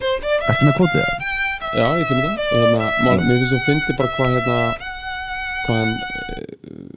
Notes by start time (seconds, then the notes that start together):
0.01 C5
0.22 D5
0.41 E5
0.81 F5
1.19 G5
1.61 E5
2.37 D5
2.79 E5
3.17 F#5
3.98 E5
4.79 F#5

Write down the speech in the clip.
ertu með kótið það? já, ég finn það. Hérna, mál, mér finnst það fyndið bara hvað hérna hvað hann eh,